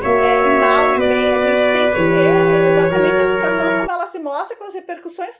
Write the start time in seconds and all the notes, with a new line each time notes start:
0.00 A#3 F#4 C#5 E5
0.96 B3 B4 D5
1.94 E3 G4 C#5
2.91 F#3 F#4 A#4
3.42 E4